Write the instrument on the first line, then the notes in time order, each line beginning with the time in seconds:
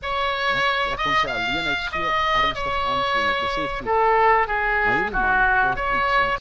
oboe
0.02 C#5
0.97 D#5
1.26 F5
1.91 D#5
2.54 C#5
3.85 A4
4.47 G#4
5.12 F#4
5.76 C#5